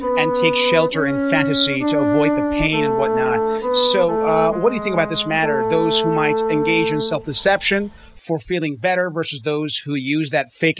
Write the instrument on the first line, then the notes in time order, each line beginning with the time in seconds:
bassoon
0.00 B3
0.92 C#4
1.79 D4
2.72 A3
3.61 B3
4.06 A3
4.50 G#3
5.40 A3